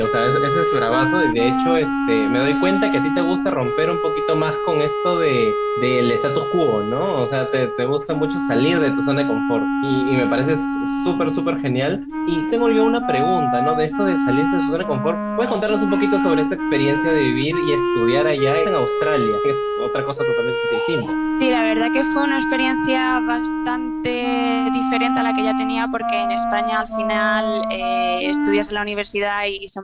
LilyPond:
\new Staff \with { instrumentName = "clarinet" } { \time 4/4 \tempo 4 = 67 gis'4 dis'8 c'8 cis'2 | gis'1~ | gis'4 cis'2.~ | cis'4. dis'8 cis'8 b4 cis'8~ |
cis'8 gis4 cis'4 dis'4 f'8~ | f'8 gis'2 ais'4 dis'8~ | dis'2. c'4~ | c'4 ais4 a4 ais8 d'8 | }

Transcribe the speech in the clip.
o sea, es- ese es bravazo de hecho este, me doy cuenta que a ti te gusta romper un poquito más con esto de, del status quo, ¿no? O sea, te, te gusta mucho salir de tu zona de confort y, y me parece súper, súper genial. Y tengo yo una pregunta, ¿no? De esto de salirse de su zona de confort. ¿Puedes contarnos un poquito sobre esta experiencia de vivir y estudiar allá en Australia? Es otra cosa totalmente distinta. Sí, la verdad que fue una experiencia bastante diferente a la que ya tenía porque en España al final eh, estudias en la universidad y son